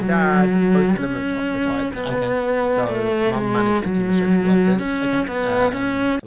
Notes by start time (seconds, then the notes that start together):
0.00 F#3
0.97 C#4
1.94 B3
2.87 A3
3.34 G#3
3.84 F#3
4.78 C#4
5.27 B3
5.72 C#4